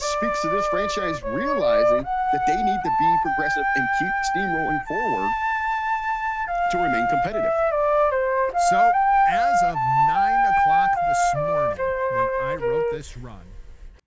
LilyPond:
\new Staff \with { instrumentName = "flute" } { \time 4/4 \tempo 4 = 148 d''2. cis''4 | d''4 fis''2 a''4 | g''1 | a''1 |
f''2 e''4 d''4 | c''4 f''4 g''4 f''4 | a''4 g''2 f''4 | d''4 c''2 ais'4 | }